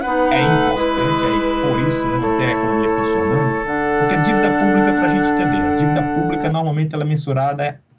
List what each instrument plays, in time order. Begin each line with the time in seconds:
0.00 bassoon B3, clarinet D#4, oboe B4, flute F#5
0.38 bassoon A3
0.73 bassoon G#3, clarinet E4, flute B4
2.21 bassoon A3, oboe A4, flute C#5
3.63 bassoon D3, clarinet D4, flute F#5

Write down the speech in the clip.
é importante aí, por isso, manter a economia funcionando, porque dívida pública, para a gente entender, a dívida pública normalmente ela é mensurada